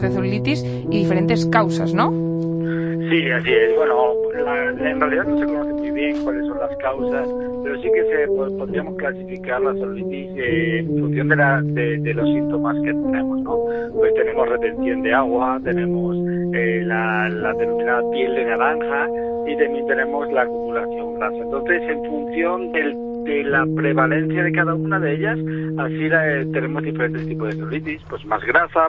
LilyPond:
\new Staff \with { instrumentName = "tuba" } { \time 4/4 \tempo 4 = 69 b,4 e2. | a4 b8 c'8 d'4. cis'8 | b4 a8 g8 fis4 g8 fis8 | e8 d4. d'4 c'8 ais8 |
a8 ais8 c'4 f2 | ais1~ | ais2. dis4~ | dis1 | }